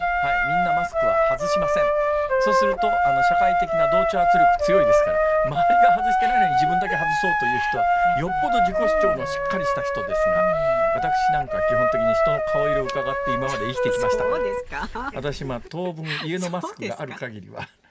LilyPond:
\new Staff \with { instrumentName = "flute" } { \time 4/4 \tempo 4 = 131 f''2 e''4 d''4~ | d''4 c''4 f''2 | e''4 f''4 d''4 dis''4 | f''4 fis''2 gis''4~ |
gis''4 f''4 fis''8 f''8 dis''4 | cis''2 dis''4 e''4 | fis''4 dis''4 e''4 dis''4 | cis''2 b'2 | }